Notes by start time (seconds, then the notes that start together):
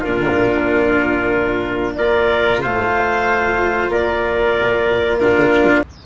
0.00 A#2 D4 F4 A#4
1.95 A#3 F4 A#4 D5
2.61 A3 C5 F5
3.88 A#3 A#4 D5
5.17 D4 F4 A#4